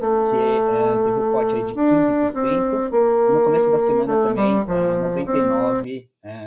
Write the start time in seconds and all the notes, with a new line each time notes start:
0.00 A3
1.74 D4
2.33 C4
2.91 A#3
4.06 A3
4.35 G3
4.67 F3
5.25 C4